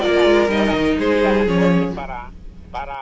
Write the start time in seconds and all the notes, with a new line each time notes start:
0.00 A#3 F4 A#4 D5
0.24 G#3
0.47 G3 D#4 D#5
0.72 D#3
0.98 G#3 G#4 C5
1.22 G3
1.45 F3 C#4 C#5